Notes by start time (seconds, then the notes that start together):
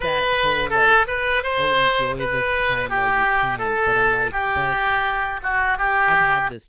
0.00 B4
0.70 A4
1.07 B4
1.43 C5
2.19 B4
2.89 G4
3.58 A4
4.31 G4
5.42 F#4
5.78 G4